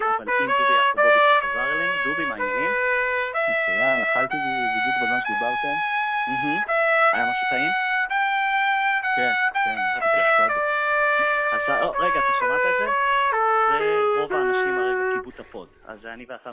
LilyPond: \new Staff \with { instrumentName = "trumpet" } { \time 4/4 \tempo 4 = 126 a'8 b'8 cis''4 d''4 cis''4~ | cis''4 b'2 e''4~ | e''4 fis''2 gis''4~ | gis''2 e''4 fis''4~ |
fis''4 g''2 fis''4 | g''8 fis''8 e''4 d''2~ | d''4 cis''4 b'4 cis''4 | a'4 gis'4 fis'2 | }